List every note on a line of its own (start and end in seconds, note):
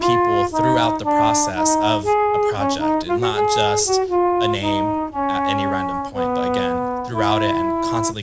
0.00 0.49 F4
0.50 1.01 D#4
1.02 1.53 D4
1.53 2.03 D#4
2.03 2.54 G#4
2.54 2.78 C#4
2.78 3.03 D#4
3.06 3.18 F4
3.18 3.31 F#4
3.33 3.83 G#4
3.83 4.06 F#4
4.06 4.57 F4
4.59 5.09 D#4
5.09 6.11 C#4
6.12 7.10 B3
7.10 8.12 E4